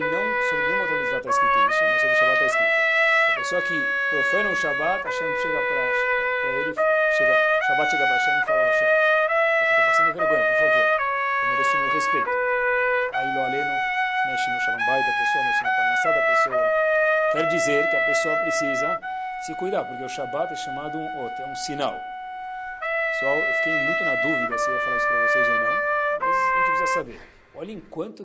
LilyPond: \new Staff \with { instrumentName = "trumpet" } { \time 4/4 \tempo 4 = 71 b'4. cis''8 dis''4 e''4 | cis''2 b'2 | dis''4 fis''4 dis''4 e''4 | dis''4 cis''4. b'4 fis''8~ |
fis''4. gis''4 fis''8 e''8 dis''8~ | dis''8 e''2 fis''4.~ | fis''2. e''4~ | e''4 d''2 c''4 | }